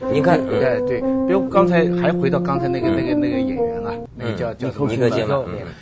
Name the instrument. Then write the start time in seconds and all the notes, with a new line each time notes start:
tuba
0.01 C4
0.51 B3
1.00 C4
1.54 F3
2.54 F4
2.81 E4
3.06 D4
3.31 C4
3.56 A#3